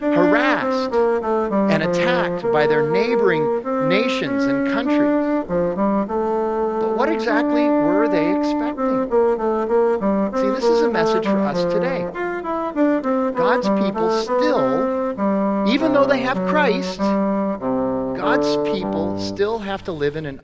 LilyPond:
\new Staff \with { instrumentName = "bassoon" } { \time 4/4 \tempo 4 = 99 d'4 c'8 ais8 a8 g8 f4 | ais2 c'4 cis'4 | d'4 f8 g8 a2 | d'2~ d'8 c'8 ais8 a8 |
ais8 g8 c'8 ais8 a8 g8 f4 | f'8 e'8 d'8 c'8 b8 g8 a8 b8 | c'4 g4 c4 fis4 | g4 c4 d4 g,4 | }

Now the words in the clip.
harassed and attacked by their neighboring nations and countries. But what exactly were they expecting? See, this is a message for us today. God's people still, even though they have Christ, God's people still have to live in an